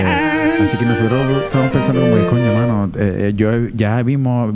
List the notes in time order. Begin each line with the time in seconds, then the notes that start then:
0.00 D#3 D#4 A#4 G5
0.43 D#4
0.84 D4 F4
1.06 C4 G4 D#5
1.28 A#3 D5
1.50 A3 C4 C5 F5
1.70 G3 A#4 D#5
1.91 F3 F4 A4 D5
2.13 D#5
2.33 A#3 A#4 D5